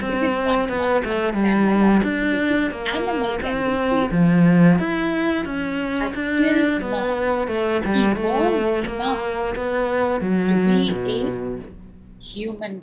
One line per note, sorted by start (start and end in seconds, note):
0.00 0.68 C4
0.68 1.02 B3
1.04 1.33 A3
1.33 2.01 G3
2.03 2.71 D4
2.71 3.39 A#3
3.42 4.10 C4
4.10 4.79 F3
4.79 5.45 E4
5.45 6.13 C#4
6.15 6.81 D4
6.81 7.47 B3
7.47 7.81 A3
7.84 8.15 G3
8.15 8.84 A3
8.86 9.55 A#3
9.55 10.20 B3
10.20 10.88 F#3
10.91 11.59 B2